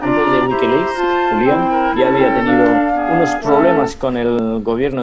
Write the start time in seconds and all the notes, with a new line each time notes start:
0.00 D4 F4 D5 A#5
0.47 E4 G4 C5
0.94 F4 A5
1.43 C4 E4 G5
1.71 A#4
1.94 C#4 A4 A5
2.19 G5
2.42 D4 F5
2.92 B3 G#4
3.40 A3 C#4 A4 E5